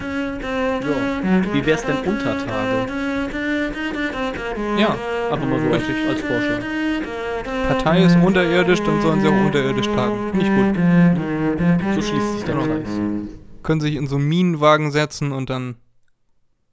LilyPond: \new Staff \with { instrumentName = "cello" } { \time 4/4 \tempo 4 = 145 cis'4 c'4 cis'4 fis8 gis8 | ais8 c'8 cis'4 c'4 cis'4 | d'4 dis'8 d'8 c'8 ais8 gis4 | ais4 dis4 dis'4 d'4 |
dis'4 ais4 c'4 f4 | ais4 gis4 g4 gis4~ | gis4 g4 f4 dis4 | f8 g8 gis4 dis4 gis,4 | }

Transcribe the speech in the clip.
Ja. Wie wär's denn unter Tage? Ja, Einfach mal so als, als Vorschlag. Partei ist unterirdisch, dann sollen sie auch unterirdisch tagen. Finde ich gut. Ne? So schließt sich der Genau. Kreis. Können sich in so einen Minenwagen setzen und dann.